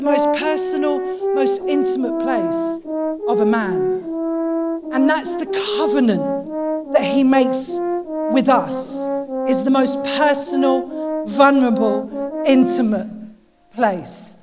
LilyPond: \new Staff \with { instrumentName = "horn" } { \time 4/4 \tempo 4 = 149 d'4 fis'2 g'4 | fis'4 e'2 dis'4 | gis'4 fis'4 e'2 | dis'4 f'8 g'8 gis'4 cis'4 |
dis'4 cis'4 c'4 f'4 | dis'4 cis'8 c'8 cis'4 c'4 | cis'2 f'4 dis'4 | cis'4 c'4 cis'8 dis'8 f'4 | }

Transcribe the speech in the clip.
most personal, most intimate place of a man. And that's the covenant that he makes with us. It's the most personal, vulnerable, intimate place.